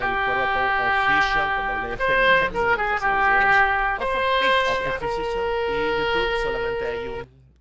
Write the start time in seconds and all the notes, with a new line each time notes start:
0.00 G4
1.99 C5
2.53 A#4
2.77 G#4
3.00 G4
4.00 C5
5.00 A#4